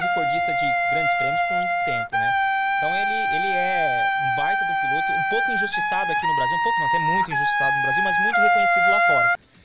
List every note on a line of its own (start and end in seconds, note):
0.00 2.07 F5
2.12 5.72 G5
5.72 6.22 G#5
6.22 7.26 A#5
7.30 8.32 G#5
8.32 9.35 F5